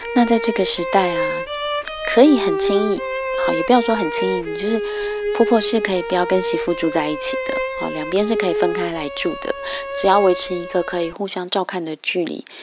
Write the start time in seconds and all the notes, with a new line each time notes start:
0.00 A#4
0.75 C5
1.46 D5
1.85 D#5
2.24 G4
2.96 C5
3.68 A#4
4.43 G#4
5.93 A#4
6.67 C5
8.15 G#4
8.93 C#5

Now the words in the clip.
那在这个时代啊，可以很轻易。好，也不要说很轻易，你就是婆婆是可以不要跟媳妇住在一起的，哦，两边是可以分开来住的，只要维持一个可以互相照看的距离，